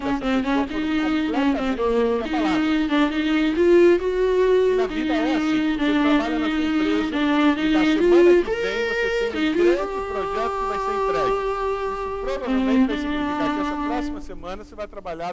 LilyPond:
\new Staff \with { instrumentName = "viola" } { \time 4/4 \tempo 4 = 135 cis'8 c'8 cis'8 dis'4. cis'8 c'8 | ais4 dis'4. d'8 dis'4 | f'4 fis'2 dis'4~ | dis'4 d'4 dis'2 |
d'4 dis'4 f'4 ais'4~ | ais'4 dis'8 f'8 g'2~ | g'1 | c'4 d'2. | }